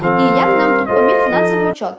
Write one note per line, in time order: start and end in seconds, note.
0.00 0.43 F3
0.00 0.87 C4
0.00 0.43 A4
0.00 0.86 F5
0.43 0.87 G3
0.43 0.87 A#4
0.86 1.30 A3
0.86 1.31 F4
0.86 1.31 C5
0.86 1.72 D#5
1.30 1.73 F3
1.30 1.74 D#4
1.30 1.74 A4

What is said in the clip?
І як нам тут поміг фінансовий учет?